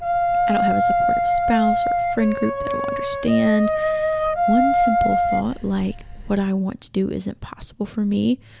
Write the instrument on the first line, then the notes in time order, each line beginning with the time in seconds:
flute
0.00 F5
2.17 C#5
3.25 D#5
4.34 F5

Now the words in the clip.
I don't have a supportive spouse or friend group that will understand. One simple thought like, what I want to do isn't possible for me,